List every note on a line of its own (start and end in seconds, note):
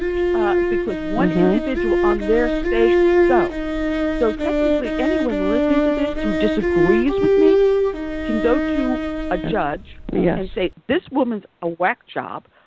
0.00 0.87 F4
0.87 1.75 D#4
1.75 2.19 F4
2.19 2.63 D#4
2.63 3.49 F4
3.49 4.38 D#4
4.38 4.82 D4
4.84 5.28 D#4
5.30 6.15 D4
6.15 6.59 D#4
6.61 7.05 F4
7.07 7.93 G4
7.93 9.69 D#4